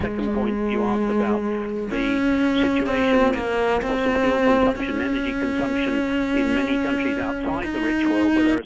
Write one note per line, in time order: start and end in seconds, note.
0.00 1.90 G#3
1.91 2.86 C#4
2.86 3.33 C4
3.34 3.81 A#3
3.81 4.75 C4
4.75 7.61 C#4
7.63 8.58 D#4